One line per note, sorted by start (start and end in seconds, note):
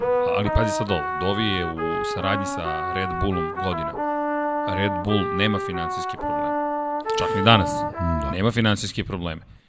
0.00 0.44 B3
0.45 0.88 D#4
0.88 1.76 F#4
1.77 2.19 G#4
2.19 2.64 C#4
2.64 3.30 F#4
3.31 3.53 G4
3.56 3.71 F#4
3.71 3.93 E4
3.96 5.06 D4
5.09 5.72 G4
5.72 6.16 F#4
6.20 7.04 D4
7.04 7.48 A4
7.48 7.93 D4
7.93 8.37 E4